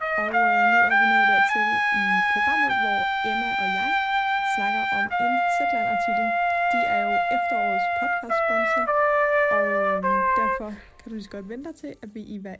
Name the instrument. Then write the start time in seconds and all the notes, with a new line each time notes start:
trumpet
0.00 D#5
0.32 F5
0.90 G5
1.49 G#5
2.69 G5
5.10 F5
8.29 E5
8.87 D5
10.03 C5